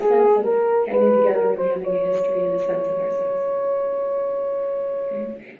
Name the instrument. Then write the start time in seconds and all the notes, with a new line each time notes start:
horn
0.00 G#4
0.43 A#4
0.90 B4
1.33 A#4
1.57 C5
1.83 C#5